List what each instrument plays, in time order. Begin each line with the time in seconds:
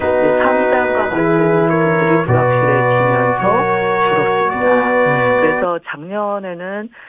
0.00 tuba B3, trombone D#4, horn F#4, trumpet B4
1.11 tuba E3, trombone E4, horn G#4
1.69 horn A#4, trumpet C#5
2.26 tuba B2, trombone F#4, horn B4, trumpet D5
3.38 tuba F#3, horn A#4, trumpet C#5
4.49 tuba B3, horn B4, trumpet D5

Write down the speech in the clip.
이제 상장과 같은 부분들이 불확실해지면서 줄었습니다. 음. 그래서 작년에는